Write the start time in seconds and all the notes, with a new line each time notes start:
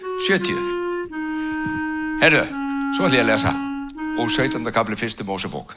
0.00 F#4
0.37 F4
1.08 D#4
2.48 C#4
3.94 D#4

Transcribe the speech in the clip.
70. Herðu, svo ætlum ég að lesa og 17. kapli fyrstu Mósebók.